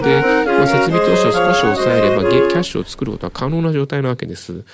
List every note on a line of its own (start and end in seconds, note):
0.00 0.20 A#3
0.00 0.23 C#4
0.00 0.46 A#4
0.00 0.45 F#5
0.20 0.42 C4
0.20 0.45 D#4
0.45 0.89 C#4
0.45 0.68 F4
0.45 0.66 G#4
0.45 0.89 F5
0.66 0.89 F#4
0.66 0.88 A#4
0.89 1.09 G#3
0.89 1.74 G#4
0.89 1.33 C5
0.89 1.32 D#5
1.09 1.31 F#3
1.32 1.54 F3
1.32 1.78 C#5
1.32 1.63 F5
1.57 1.78 C#3
1.63 1.74 F#5
1.74 2.19 G#3
1.74 1.84 F#4
1.74 2.19 C5
1.74 2.18 D#5
1.87 1.98 F4
1.99 2.20 F#4
2.19 2.63 C#3
2.19 2.64 F4
2.19 2.63 G#4
2.19 2.65 C#5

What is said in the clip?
で、まあ、設備投資を少し抑えればキャッシュを作ることは可能な状態なわけです。